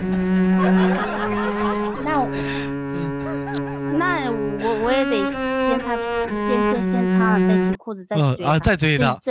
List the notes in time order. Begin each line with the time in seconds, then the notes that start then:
0.00 F#3
0.97 G#3
1.94 C#3
4.85 C#4
5.32 C4
5.80 A#3
6.29 G#3
6.76 F#3